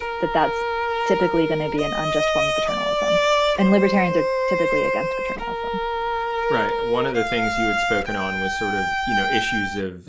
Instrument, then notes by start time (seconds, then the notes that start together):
violin
0.00 A#4
1.78 D#5
2.68 D5
3.58 C5
5.38 A#4
7.14 F5
8.06 G5